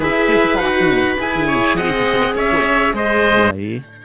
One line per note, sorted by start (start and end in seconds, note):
0.00 0.58 E4
0.00 0.59 G#4
0.00 1.46 B4
0.00 0.57 E5
0.57 1.17 D#4
0.57 1.18 F#4
0.57 1.16 F#5
1.18 1.78 E4
1.18 3.51 G#4
1.18 1.76 G#5
1.46 1.76 C#5
1.76 2.34 C4
1.76 2.34 D#5
1.76 2.35 F#5
2.34 2.93 C#4
2.34 2.94 C#5
2.34 2.96 E5
2.93 3.51 G#3
2.93 3.51 C5
2.93 3.51 D#5